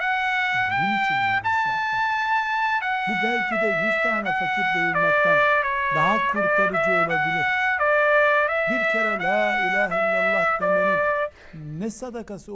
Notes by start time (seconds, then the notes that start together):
0.00 F#5
0.70 G5
1.43 A5
2.81 F#5
3.51 E5
4.24 F#5
4.94 D5
5.63 C#5
6.35 D5
6.73 E5
7.09 F#5
7.78 D5
8.48 E5
9.19 F#5
9.90 E5
10.60 D5